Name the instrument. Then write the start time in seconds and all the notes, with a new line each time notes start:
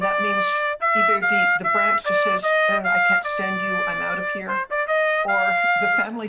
trumpet
0.00 D5
0.80 E5
1.21 F5
1.63 E5
2.04 D5
2.42 D#5
2.83 F5
3.23 D5
4.47 C5
4.70 D5
4.87 D#5
5.27 F5